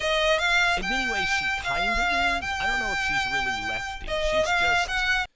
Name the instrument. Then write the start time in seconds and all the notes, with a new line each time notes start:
violin
0.00 D#5
0.39 F5
0.81 G5
1.63 F5
2.41 G5
4.07 D#5
4.45 F5
4.88 F#5